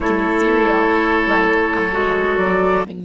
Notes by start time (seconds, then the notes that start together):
0.00 A3 E4 A4 C#5
1.91 G#3 F#4
2.37 F#3 D5